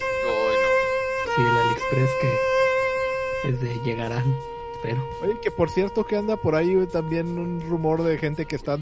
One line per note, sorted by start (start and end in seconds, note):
0.00 1.26 C5
1.26 1.76 A#4
1.79 3.52 C5
3.52 8.60 A#4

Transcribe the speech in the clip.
Yo hoy no. Sí, el AliExpress que es de llegarán, espero. Oye, que por cierto que anda por ahí también un rumor de gente que están